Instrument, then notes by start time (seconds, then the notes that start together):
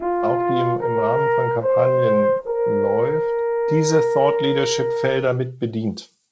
horn
0.00 F4
0.80 A#4
1.61 C5
2.45 A#4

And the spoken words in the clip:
auch die im, im Rahmen von Kampagnen läuft, diese Thought Leadership Felder mit bedient.